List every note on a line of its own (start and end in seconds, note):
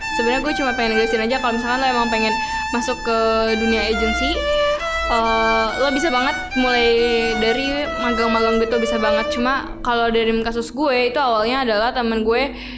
0.00 0.43 A5
0.45 1.29 G5
1.29 3.47 A5
3.47 3.90 G5
3.91 4.34 F5
4.34 4.77 D5
4.79 5.22 E5
5.24 5.68 G5
5.68 6.50 F#5
6.50 6.93 G5
6.97 7.84 F#5
7.84 8.70 E5
8.70 9.57 D5